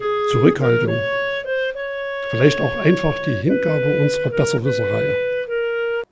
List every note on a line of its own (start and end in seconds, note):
0.00 0.57 G#4
0.59 0.87 A#4
0.87 1.44 C#5
1.44 1.73 C5
1.74 3.46 C#5
3.46 4.31 B4
4.31 4.59 A#4
4.63 5.47 B4
5.47 6.04 A#4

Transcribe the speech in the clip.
Zurückhaltung. Vielleicht auch einfach die Hingabe unserer Besserwisserei.